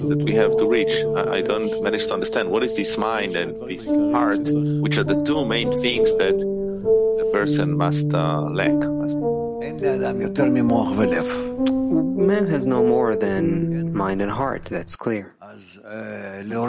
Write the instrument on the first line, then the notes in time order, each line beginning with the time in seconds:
tuba
0.00 D3
0.30 A3
3.86 D4
4.42 D3
5.06 D4
5.31 C#4
5.63 B3
5.95 A3
6.23 G3
6.83 A3
7.40 D3
8.62 D4
9.21 A#3
9.80 G3
10.37 D4
10.67 C4
11.00 B3
11.58 C4
12.16 G3
12.74 A3
13.36 E3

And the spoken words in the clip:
that we have to reach. I don't manage to understand what is this mind and this heart, which are the two main things that a person must uh, lack. Man has no more than mind and heart, that's clear.